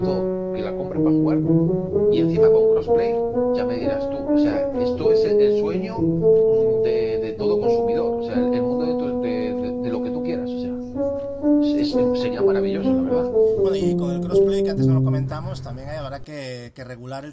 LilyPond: \new Staff \with { instrumentName = "tuba" } { \time 4/4 \tempo 4 = 126 fis2 dis4 e8 fis8 | gis8 e8 a4 ais4 b4 | cis'4 d'8 cis'8 b8 a8 gis4 | fis8 e8 a2~ a8 gis8 |
ais4. b2~ b8~ | b2. cis'4 | d'4 b4 g4 c'8 b8 | a8 g8 f4 g4 c4 | }